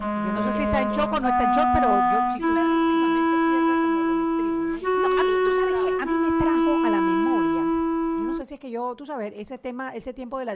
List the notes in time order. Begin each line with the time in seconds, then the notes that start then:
0.00 G#3
1.21 B3
2.38 E4
4.81 F#4
6.02 E4